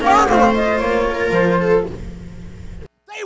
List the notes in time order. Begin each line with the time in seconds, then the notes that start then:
0.00 A#3 C#4 A#4 F5
0.16 F#5
0.27 A3 C4 C5 F5
0.54 F4 D#5
0.78 A#3 C#5
1.10 A#4
1.31 F3 C5
1.60 A4